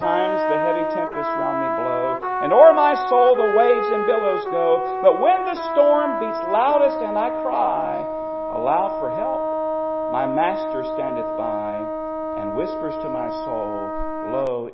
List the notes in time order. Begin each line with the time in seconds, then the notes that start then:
0.00 D#4
1.12 E4
2.22 F#4
3.33 G#4
4.44 F#4
5.55 E4
6.68 D#4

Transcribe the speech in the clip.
times the heavy tempests round me blow, and o'er my soul the waves and billows go. But when the storm beats loudest and I cry aloud for help, my master standeth by and whispers to my soul, Lo,